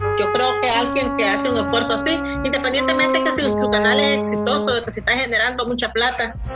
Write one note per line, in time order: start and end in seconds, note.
0.00 0.68 G#4
0.72 2.75 C#4
2.75 3.40 C4
3.40 4.76 G#3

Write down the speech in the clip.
yo creo que alguien que hace un esfuerzo así, independientemente que si su canal es exitoso, de que si está generando mucha plata,